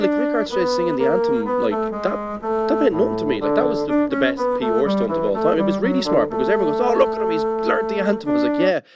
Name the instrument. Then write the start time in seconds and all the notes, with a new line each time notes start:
bassoon
0.00 D4
0.50 B3
0.98 A#3
1.44 B3
1.70 A3
1.90 G#3
2.41 A3
2.90 A2
3.39 D3
3.87 D4
4.09 C#4
4.36 B3
4.60 A3
4.84 G3
5.07 E3
5.33 A3
5.57 G3
5.82 F#3
6.03 D3
6.29 A3
8.24 D4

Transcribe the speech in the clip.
Like Richardt Strauss singing the anthem, like that. That meant nothing to me. Like that was the, the best PR stunt of all time. It was really smart because everyone goes, "Oh, look at him! He's learned the anthem." I was like, "Yeah,